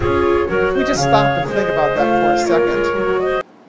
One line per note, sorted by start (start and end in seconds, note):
0.00 0.45 C#4
0.00 0.48 F4
0.00 0.48 G#4
0.00 0.75 C#5
0.48 0.95 F#3
0.48 0.97 F#4
0.48 0.73 A#4
0.73 0.98 C5
0.73 0.96 D#5
0.95 1.45 C#3
0.95 1.98 G#4
0.95 1.48 C#5
0.95 1.45 F5
1.48 1.94 G#3
1.48 2.46 C5
1.48 1.97 D#5
1.94 2.44 A3
1.94 2.93 F4
1.94 2.46 F5
2.45 2.70 A#3
2.45 3.22 A#4
2.45 3.20 C#5
2.72 2.96 G#3
2.93 3.41 F#3
2.93 3.41 F#4
3.20 3.41 C5
3.20 3.41 D#5